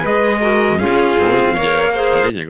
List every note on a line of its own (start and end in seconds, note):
0.00 0.78 G#3
0.00 0.41 G#4
0.00 0.38 B4
0.00 0.78 D#5
0.40 0.79 F#4
0.40 0.78 A#4
0.78 1.16 C#4
0.78 1.55 F4
0.78 1.54 G#4
0.78 2.30 F5
1.18 1.56 C4
1.54 2.30 A#3
1.54 1.94 A#4
1.54 1.92 C#5
1.93 2.30 G#4
1.93 2.30 C5